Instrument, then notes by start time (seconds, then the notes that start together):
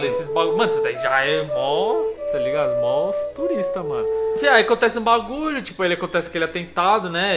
horn
0.00 B4
0.25 A4
0.94 E5
1.21 C#5
1.47 D5
1.68 A4
2.18 D5
3.35 C#5
3.80 A4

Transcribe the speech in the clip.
Sim. Esses bagulho. Mano, isso daí já é mó, tá ligado? Mó futurista, mano. Enfim, aí acontece um bagulho, tipo, ele acontece aquele atentado, né?